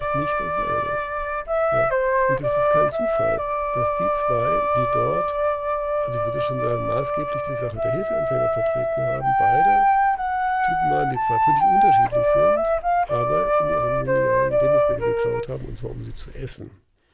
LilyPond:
\new Staff \with { instrumentName = "flute" } { \time 4/4 \tempo 4 = 124 d''2. e''4 | c''4 d''4 e''4 d''4~ | d''1~ | d''1 |
e''2. g''4~ | g''4 fis''2 a''4 | g''4 d''4 e''8 f''8 d''4~ | d''4 c''4 d''4 ais'4 | }